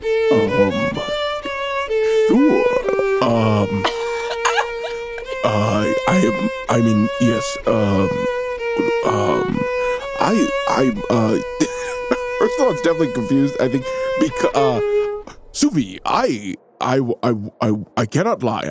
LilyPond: \new Staff \with { instrumentName = "violin" } { \time 4/4 \tempo 4 = 126 a'4 b'8 cis''8 d''4 cis''4 | a'4 b'4 g'4 ais'4~ | ais'2. c''4~ | c''2 cis''2 |
b'2 ais'4 fis'4 | b'4 cis''2 b'4~ | b'1~ | b'4 c''4 b'8 a'8 gis'4 | }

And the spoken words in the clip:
Um, sure. Um, uh, I, I mean, yes. Um, um, I, I, uh, Eursulon's definitely confused. I think because, uh, Suvi, I, I, I, I, I cannot lie.